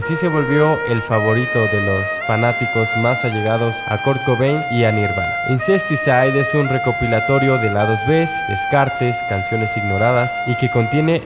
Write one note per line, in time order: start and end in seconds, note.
0.01 1.10 A#4
1.10 2.20 D#5
2.20 3.31 F5
3.31 4.42 G5
4.46 5.57 F5
5.59 6.64 D#5
6.64 7.75 F5
7.78 8.86 G5
8.86 11.08 F5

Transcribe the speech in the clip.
sí se volvió el favorito de los fanáticos más allegados a Kurt Cobain y a Nirvana. Incesticide es un recopilatorio de lados B, descartes, canciones ignoradas y que contiene